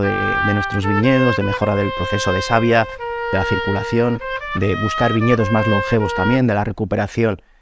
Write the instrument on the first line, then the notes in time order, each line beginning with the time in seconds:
oboe
0.01 G4
0.82 A4
1.02 C5
1.40 B4
1.60 C5
2.99 A#4
4.19 C5
4.40 D5
4.60 D#5
5.20 D5
5.38 C5
5.99 A#4